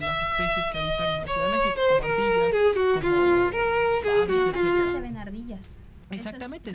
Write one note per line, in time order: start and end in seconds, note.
0.00 0.73 E5
0.73 1.23 D#5
1.27 1.76 C#5
1.76 2.01 C5
2.02 2.52 A#4
2.52 2.75 G#4
2.75 3.00 F#4
3.02 3.52 F4
3.52 4.02 A#4
4.03 4.28 G#4
4.28 4.54 F#4
4.54 5.04 F4